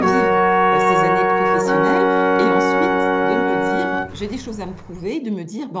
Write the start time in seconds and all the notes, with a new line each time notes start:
0.00 F#3 F#4 A#4 C#5
1.65 C#4 F#5